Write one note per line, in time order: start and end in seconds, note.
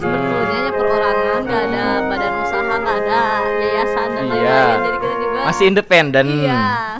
0.00 0.36 F3
0.00 1.43 G#4
0.00 0.71 C#5
0.00 0.72 F5
0.38 0.73 F#3
0.71 1.44 G#3
0.71 1.43 C5
0.71 1.44 D#5
1.45 1.80 A#3
1.45 1.81 C#4
1.45 2.17 A#4
1.45 2.16 F#5
1.80 2.15 C4
1.80 2.15 D#4
2.15 2.87 C#4
2.15 2.50 F4
2.15 2.51 G#4
2.15 2.86 F5
2.51 2.82 G4
2.51 2.86 A#4
2.82 4.25 G#4
2.82 4.99 C5
2.82 4.29 D#5
2.89 4.28 G#3
4.28 5.00 A3
4.28 5.68 F4
4.28 5.00 F5
4.99 5.68 A#3
4.99 5.68 A#4
4.99 5.68 C#5